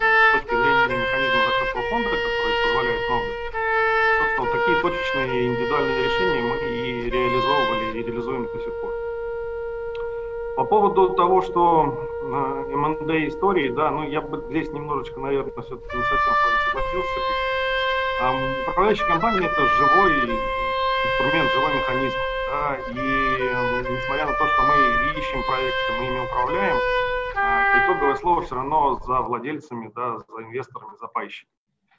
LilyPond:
\new Staff \with { instrumentName = "oboe" } { \time 4/4 \tempo 4 = 68 a'8 ais'8 c''4 ais'2 | a'4 ais'8 c''8 ais'2 | c''4 ais'2.~ | ais'1~ |
ais'2 d''4 c''4~ | c''4. d''16 e''16 d''4 c''4~ | c''2 d''8 b'8 c''8 d''8~ | d''8 c''4. b'4 g'4 | }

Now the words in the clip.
с точки зрения механизма закрытого фонда, который позволяет многое. Собственно, вот такие точечные индивидуальные решения мы и реализовывали, и реализуем до сих пор. По поводу того, что э, МНД истории, да, ну я бы здесь немножечко, наверное, все-таки не совсем с вами согласился, Сергей. Управляющая компания– это живой инструмент, живой механизм. Да, и несмотря на то, что мы ищем проекты, мы ими управляем, итоговое слово все равно за владельцами, да, за инвесторами, за пайщиками.